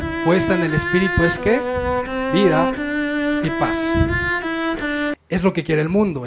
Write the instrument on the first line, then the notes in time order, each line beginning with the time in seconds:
cello
0.00 E4
0.69 F4
1.37 B3
2.05 C4
2.76 D4
3.46 E4
4.08 F4
4.42 E4
4.80 D4